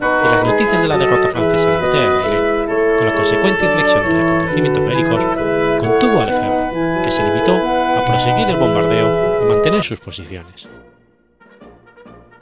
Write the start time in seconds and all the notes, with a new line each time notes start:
0.00 B3 D#4 F#4 B4
0.20 A#3
0.46 G#3 G#4
0.66 E4
0.89 F#3 F#4 A4 D#5
1.33 E3 G#4 B4 E5
1.78 B3 F#4 D#5
2.22 G#3 E4 E5
2.66 A3 A4 C#5
3.13 G#3
3.59 F#3 D4 D5
4.02 E3 E4 C#5
4.46 D3 F#4 B4
4.92 E3 E4 G#4
5.14 F#3 A4
5.34 G#3 B4 E5
5.82 A3 C#5 F#5
6.27 B3 D#4 B4
6.71 E3 E4 G#5
6.93 F#3
7.16 G#3
7.39 A3
7.60 B3 F#5
8.04 B2 D#4
8.50 E3 G#4 E5
9.20 F#3
9.39 G#3 D#5